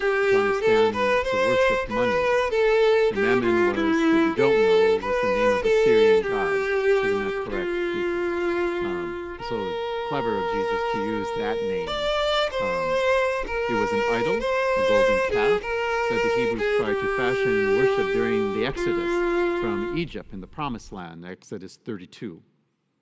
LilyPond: \new Staff \with { instrumentName = "violin" } { \time 4/4 \tempo 4 = 96 g'4 a'8 b'8 c''4 b'4 | a'4 g'8 f'8 e'4 a'4 | b'4 a'4 g'2 | f'2. ais'4~ |
ais'2. d''4 | c''4. ais'4. c''4~ | c''8 gis'8 ais'4. gis'8 g'4~ | g'2 f'2 | }